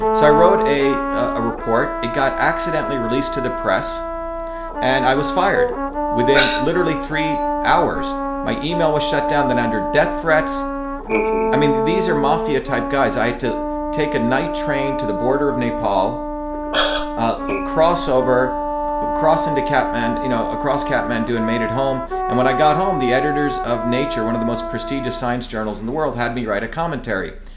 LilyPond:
\new Staff \with { instrumentName = "trombone" } { \time 4/4 \tempo 4 = 76 a4 cis'4 e'2~ | e'2 d'8 cis'8 b16 cis'16 d'8~ | d'8 cis'8 d'4 cis'4 d'4~ | d'4 cis'4 a2 |
cis'4 d'2.~ | d'2 cis'4 d'4~ | d'2. e'4 | fis'2 e'2 | }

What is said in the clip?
So I wrote a, a report. It got accidentally released to the press and I was fired within literally three hours. My email was shut down. Then under death threats. Mm-hmm. I mean, these are mafia type guys. I had to take a night train to the border of Nepal, uh, cross over, cross into Kathmandu, you know, across Kathmandu and made it home. And when I got home, the editors of Nature, one of the most prestigious science journals in the world, had me write a commentary.